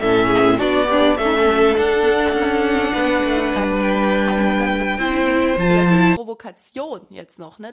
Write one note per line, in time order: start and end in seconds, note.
0.00 0.61 A2
0.00 0.58 C#4
0.00 0.27 A4
0.00 0.59 E5
0.27 0.57 G#4
0.57 1.18 B3
0.57 0.86 D4
0.57 0.87 F#4
0.57 1.17 D5
0.86 1.17 D4
0.86 1.15 G4
1.17 1.76 A3
1.17 1.75 C#4
1.17 2.92 A4
1.17 1.76 E5
1.75 4.99 D4
1.75 2.33 D4
1.75 3.82 F#5
2.33 2.92 C#4
2.92 3.22 B3
2.92 4.98 B4
3.24 3.53 A3
3.55 4.97 G3
3.82 5.58 G5
4.97 5.56 C4
4.97 5.58 E4
4.97 6.17 C5
5.57 6.15 F3
5.57 5.88 F4
5.57 6.17 A5
5.89 6.17 E4